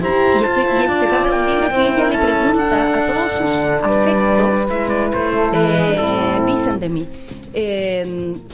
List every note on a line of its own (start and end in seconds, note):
0.00 0.43 E4
0.00 0.43 G4
0.00 0.85 C5
0.00 0.42 A#5
0.42 1.71 F4
0.42 0.67 F4
0.42 1.27 A5
0.67 0.87 E4
0.87 1.08 D4
0.87 1.71 D5
1.09 1.29 C4
1.29 1.70 A#3
1.29 2.12 G5
1.70 2.12 C4
1.70 2.56 E4
1.70 1.92 C5
1.94 2.15 A#4
2.12 2.54 C#4
2.12 3.85 A4
2.12 2.55 A5
2.54 3.39 D4
2.54 4.69 D4
2.54 3.82 F#5
3.41 3.83 D3
3.82 4.69 G3
3.82 5.33 B4
3.82 4.67 D5
4.69 5.12 G#3
4.69 5.86 E4
4.69 4.88 E5
4.88 5.10 D5
5.13 5.52 A3
5.13 5.54 C5
5.33 5.73 A4
5.52 5.95 E3
5.52 5.96 B4
5.73 5.95 G#4
5.86 5.97 D4
5.96 6.85 A2
5.96 6.83 C4
5.96 6.81 E4
5.96 6.81 A4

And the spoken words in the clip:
y, estoy, y se trata de un libro que ella le pregunta a todos sus afectos, eh, dicen de mí, eh,